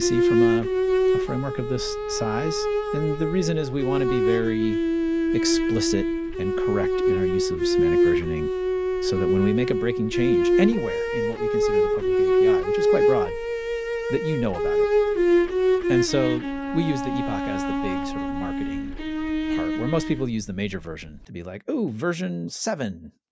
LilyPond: \new Staff \with { instrumentName = "viola" } { \time 4/4 \tempo 4 = 95 f'4 fis'4 gis'2~ | gis'2 fis'4 e'4~ | e'2 fis'2 | f'4 fis'2. |
f'4 ais'4 gis'4 fis'4 | gis'4 ais'2 gis'4 | f'8 fis'8 f'8 dis'8 cis'2~ | cis'2 dis'2 | }